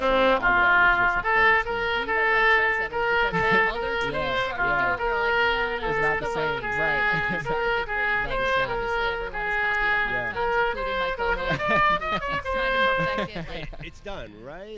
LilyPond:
\new Staff \with { instrumentName = "oboe" } { \time 4/4 \tempo 4 = 145 c'4 f'2 a'4 | ais'4 a'2 ais'4 | a'4 ais'4 c''4 f'4 | ais'2 a'4 ais'4 |
gis'2 ais'4 gis'4 | c''4 ais'4. gis'4.~ | gis'4 ais'4 c''4 ais'8 c''8 | d''4 dis''8 cis''8 c''2 | }